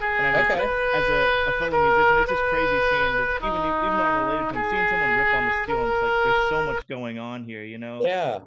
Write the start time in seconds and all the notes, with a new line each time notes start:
0.00 G#4
0.58 B4
1.71 A#4
2.27 B4
3.40 D#4
4.54 G#4
5.68 A#4